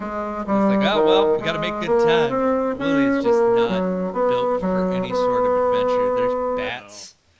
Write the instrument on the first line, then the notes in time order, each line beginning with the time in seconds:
bassoon
0.00 G#3
0.46 G3
0.92 D#3
1.40 G#3
1.85 A#3
2.29 C4
2.78 C#4
3.23 A#3
3.68 F#3
4.13 B3
4.61 F#3
5.08 B3